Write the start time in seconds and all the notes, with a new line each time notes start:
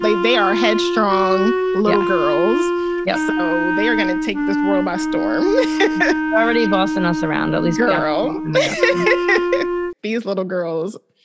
0.00 F4
1.06 F#4
1.84 F4
3.09 D#4
4.31 D4
4.90 D#4
8.76 F4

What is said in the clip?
They they are headstrong little Yeah. girls. Yep. So they are gonna take this world by storm. Already bossing us around. At least Girl. These little girls.